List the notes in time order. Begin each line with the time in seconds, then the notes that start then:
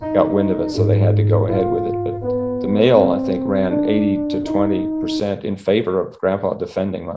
0.01 D#4
0.75 G#2
1.48 F4
2.22 B3
2.94 C4
3.70 D4
4.45 D#4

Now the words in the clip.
got wind of it, so they had to go ahead with it. But the mail, I think, ran 80 to 20 percent in favor of Grandpa defending my